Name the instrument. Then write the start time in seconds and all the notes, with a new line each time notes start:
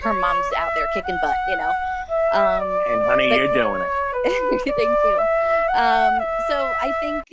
flute
0.01 C#5
0.50 E5
1.03 F#5
2.08 E5
2.59 D5
3.62 C#5
4.12 B4
4.67 D5
5.17 E5
5.68 F#5
6.19 E5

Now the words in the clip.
her mom's out there kicking butt you know? Um and honey but, you're doing it. Thank you. Um so i think